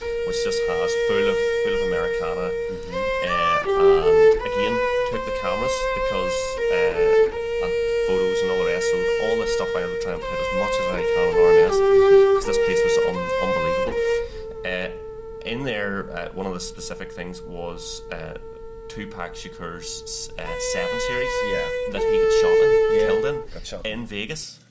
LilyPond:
\new Staff \with { instrumentName = "viola" } { \time 4/4 \tempo 4 = 82 ais'1 | c''8 d''8 g'8 a'8 b'4 c''4~ | c''4 ais'8 a'8 ais'2~ | ais'2 c''4 ais'8 a'8 |
g'4 ais'4 c''4 ais'8 a'8~ | a'1~ | a'1 | b'2 a'2 | }